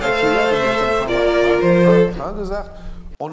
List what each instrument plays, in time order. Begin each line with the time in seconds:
0.00 cello A3, viola A4, violin C5 F5
0.53 violin E5
1.05 cello A#3, viola F4, violin A#4 D5
1.60 cello F3, violin C5
1.86 violin A4